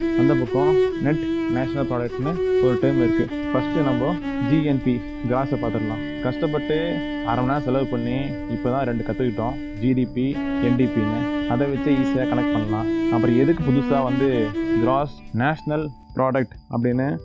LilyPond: \new Staff \with { instrumentName = "viola" } { \time 4/4 \tempo 4 = 128 e'4 fis'4 e'2~ | e'8 fis'16 g'16 fis'4 e'4 d'4~ | d'4 cis'4 d'2~ | d'1~ |
d'1~ | d'2 cis'4 d'4~ | d'4 cis'4 d'4 e'4~ | e'4 b4 cis'8 d'8 e'4 | }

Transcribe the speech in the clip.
அந்த பக்கம் நெட் நேஷ்னல் ப்ராடக்ட்னு ஒரு டேர்ம் இருக்குது ஃபஸ்ட்டு நம்ம ஜிஎன்பி கிராஸை பார்த்துடலாம் கஷ்டப்பட்டு அரை மணி நேரம் செலவு பண்ணி இப்போ தான் ரெண்டு கற்றுக்கிட்டோம் ஜிடிபி என்டிபின்னு அதை வச்சு ஈஸியாக கனெக்ட் பண்ணலாம். அப்புறம் எதுக்கு புதுசாக வந்து கிராஸ் நேஷ்னல் ப்ராடக்ட் அப்படின்னு